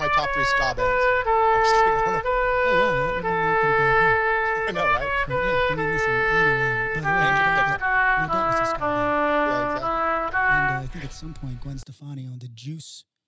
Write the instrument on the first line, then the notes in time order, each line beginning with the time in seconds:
oboe
0.00 D5
0.22 C#5
0.77 B4
1.25 A4
2.24 B4
3.22 A4
4.74 D5
5.00 C#5
5.29 B4
5.76 A4
7.02 G4
7.80 F#4
8.27 E4
8.80 D4
9.80 E4
10.32 F#4